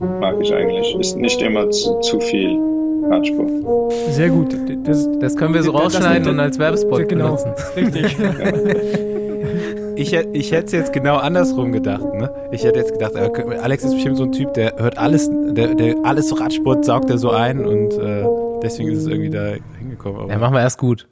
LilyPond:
\new Staff \with { instrumentName = "tuba" } { \time 4/4 \tempo 4 = 99 fis8 gis8 ais8 fis8 b8 gis8 ais4 | dis'4 d'4 ais4 c'4 | d'4 dis'4 c'4 gis4 | cis'4 cis4 gis2~ |
gis4.~ gis16 cis'4 c'4 cis'16~ | cis'8. a4 ais4 c'4 cis'16~ | cis'8. d'4 dis'4.~ dis'16 d'8 | c'8 ais8 gis4 ais4 dis4 | }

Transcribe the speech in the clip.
mag ich eigentlich. Ist nicht immer zu, zu viel Radsport. Sehr gut. Das, Das können wir so Das- das- rausschneiden das- und als Werbespot genau, benutzen. richtig. Ich, ich hätte es jetzt genau andersrum gedacht, ne? Ich hätte jetzt gedacht, äh, Alex ist bestimmt so ein Typ, der hört alles, der, der alles Radsport saugt er so ein und äh, deswegen ist es irgendwie da hingekommen. Aber Ja, machen wir erst gut.